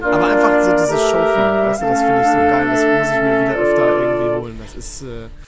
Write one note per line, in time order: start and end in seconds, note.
0.00 0.87 A#3
0.00 0.88 D4
0.00 0.87 F4
0.00 0.91 D5
0.87 1.31 A3
0.87 1.76 G4
0.87 1.75 A#4
0.87 1.76 E5
1.33 1.77 G3
1.76 3.56 A3
1.76 2.21 C#4
1.76 4.44 A4
1.76 2.64 F5
2.21 3.09 D4
2.65 3.53 E5
3.10 3.53 C#4
3.53 4.44 D3
3.53 4.42 F4
3.53 4.42 D5